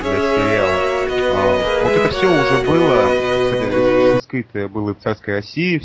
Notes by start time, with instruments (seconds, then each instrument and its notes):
0.00 cello C#4, viola G#4, violin C#5 E5
0.54 cello A#3, viola F#4
1.08 cello B3, violin B4 D#5
1.60 cello A#3, viola G#4
1.84 cello G#3, violin E5
2.10 cello A#3, viola F#4, violin C#5 F#5
2.64 cello B3, violin B4 D#5
3.19 cello B2
3.67 viola D#4, violin F#4 B4